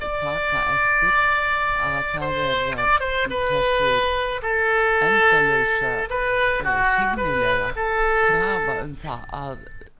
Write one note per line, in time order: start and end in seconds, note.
0.00 2.20 D5
2.20 2.76 C5
2.77 2.99 D5
2.99 3.27 C5
3.30 4.41 B4
4.42 6.09 A4
6.10 6.64 B4
6.64 7.17 F#4
7.17 7.72 B4
7.75 8.86 A4